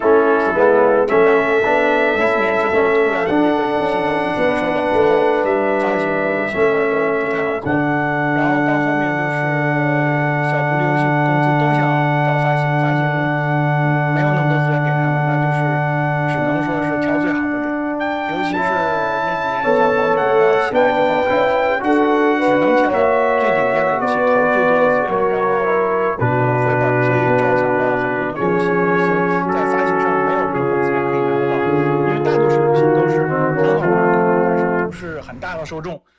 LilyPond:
<<
  \new Staff \with { instrumentName = "trumpet" } { \time 4/4 \tempo 4 = 55 a'4 e''2 fis''4~ | fis''4 e''2 fis''4~ | fis''1~ | fis''1~ |
fis''8 g''8 a''4. fis''8 g''4 | fis''4 e''4 d''4 cis''4 | b'2 cis''4 a'4 | gis'2 fis'4 f'4 | }
  \new Staff \with { instrumentName = "horn" } { \time 4/4 e'4 a'2. | b'2 a'2~ | a'1~ | a'1~ |
a'2 cis''4 b'4 | a'8 b'8 cis''4 b'4 ais'4 | fis'2 gis'4 fis'4 | f'2~ f'8 dis'16 cis'16 c'4 | }
  \new Staff \with { instrumentName = "trombone" } { \time 4/4 cis'8 b8 cis'8 d'8 e'8 cis'8 d'4~ | d'2 cis'4 d'4~ | d'1~ | d'1~ |
d'4 e'4 a'4 d'8 e'8 | fis'2.~ fis'8 e'8 | d'2 cis'2~ | cis'4. ais4 c'16 ais16 a4 | }
  \new Staff \with { instrumentName = "tuba" } { \time 4/4 a8 gis8 a8 b8 cis'8 a8 d'8 cis'8 | b8 a8 g4 a4 d4~ | d1~ | d2. d'4~ |
d'4 cis'4 b8 a8 b8 cis'8 | d'4 ais4 b4 fis4 | b,4 b4 f4 fis4 | cis4 d4 dis4 f4 | }
>>